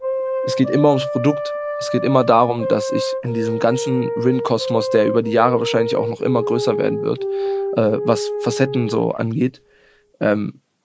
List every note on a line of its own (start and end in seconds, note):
0.00 0.63 C5
0.63 2.58 D5
2.58 3.24 C5
3.24 4.54 A#4
4.57 5.22 C5
5.22 6.19 A#4
6.19 7.16 G#4
7.16 7.81 G4
7.81 9.11 G#4